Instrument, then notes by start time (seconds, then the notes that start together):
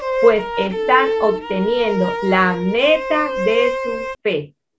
violin
0.00 C5
0.35 A#4
0.71 A4
1.40 A#4
2.78 C5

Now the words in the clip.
pues están obteniendo la meta de su fe,